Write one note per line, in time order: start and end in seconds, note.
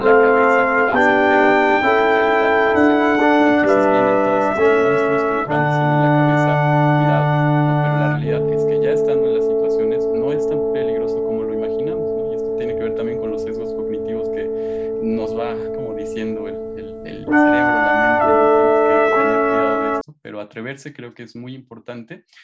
0.00 0.91 A3
0.00 0.91 C4
0.00 0.92 A4
0.00 0.95 F5
0.91 1.81 B3
0.91 1.82 D4
0.91 1.83 G4
0.91 2.74 G5
1.81 2.72 C#4
1.81 3.18 E4
1.81 3.65 A4
2.74 3.62 D4
2.74 3.65 F#5
3.20 4.56 D4
3.62 4.53 G3
3.62 4.56 B4
3.62 5.49 E5
4.56 5.46 A3
4.56 5.46 C#4
4.56 20.01 A4
5.46 8.19 D3
5.46 8.18 D4
5.46 8.20 F#5
8.18 17.27 C#4
8.18 17.30 E5
8.24 17.27 A3
17.27 18.18 D4
17.27 19.10 D4
17.27 18.20 F#5
18.20 20.01 A3
18.20 20.01 E5
19.15 20.01 C#4